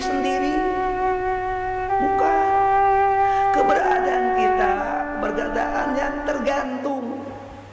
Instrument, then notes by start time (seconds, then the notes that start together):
flute
0.00 F#4
1.88 G4
3.79 F#4
4.75 D4